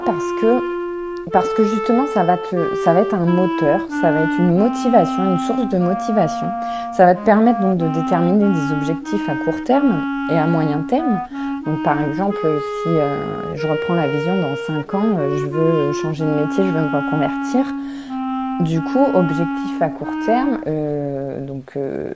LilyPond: \new Staff \with { instrumentName = "clarinet" } { \time 4/4 \tempo 4 = 93 f'2 a'2 | g'4 e'4 d'4 c'4~ | c'4 ais2 gis8 ais8 | c'4 cis'4 dis'4 cis'4~ |
cis'4 b8 cis'8 dis'4 gis'4~ | gis'4 ais'2 gis'8 fis'8 | f'4 cis'2. | c'4 cis'2 dis'4 | }